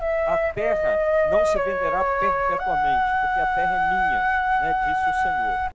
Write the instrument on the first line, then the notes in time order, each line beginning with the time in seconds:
flute
0.00 E5
0.55 D#5
1.56 C#5
2.59 F#5